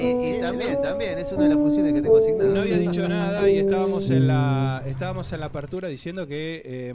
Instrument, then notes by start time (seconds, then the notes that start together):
tuba
0.00 B3
0.68 C#4
1.36 D4
2.05 A3
2.38 G3
2.69 F3
3.40 G3
4.06 C3